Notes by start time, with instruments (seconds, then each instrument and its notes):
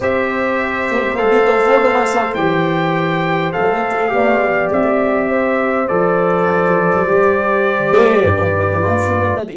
0.00 tuba C4, trombone G4, horn C5, trumpet E5
1.16 tuba A3, trombone A4, trumpet F5
2.34 tuba E3, trombone G4, trumpet G5
3.52 tuba A3, trombone A4, trumpet F5
4.09 tuba B3, trombone G4, horn D5
4.71 tuba C4, trumpet E5
5.29 horn C5
5.88 tuba F3, trombone A4, trumpet D5
7.05 tuba G3, trombone G4
8.23 tuba G2, horn B4
8.81 trombone F4